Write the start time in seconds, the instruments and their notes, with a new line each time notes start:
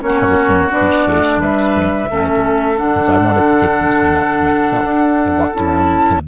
0.00 bassoon A#3, clarinet C#4, oboe F#4, flute C#5
0.69 bassoon B3, clarinet D4, flute D5
1.06 bassoon A3
1.39 bassoon G3, oboe B4, flute E5
2.09 bassoon A3, clarinet C#4, oboe A4
2.76 bassoon D3, clarinet D4, flute F#5
4.83 bassoon D4
5.54 bassoon C#4, clarinet E4, flute A5